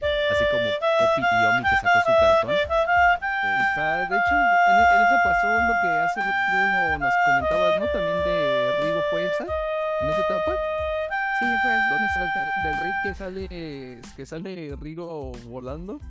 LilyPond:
\new Staff \with { instrumentName = "clarinet" } { \time 4/4 \tempo 4 = 146 d''2 e''4 f''4 | g''8 f''8 e''4 d''8 e''8 f''8. g''16~ | g''2 f''2~ | f''2. g''4~ |
g''4 f''4 dis''4 d''4~ | d''2. dis''4~ | dis''2. g''4~ | g''1 | }